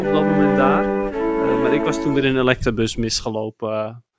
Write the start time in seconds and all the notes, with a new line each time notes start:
0.00 G3 D4 G4 B4
1.12 A3 C#4 E4 A4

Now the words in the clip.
op dat moment daar. Maar ik was toen weer in een Electabus misgelopen.